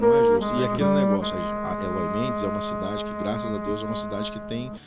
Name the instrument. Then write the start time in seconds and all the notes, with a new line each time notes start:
bassoon
0.00 A#3
0.39 G#3
0.79 G3
1.20 G#3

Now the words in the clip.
Não é justo. e é aquele justo. negócio, a Eloy Mendes é uma cidade que, graças a Deus, é uma cidade que tem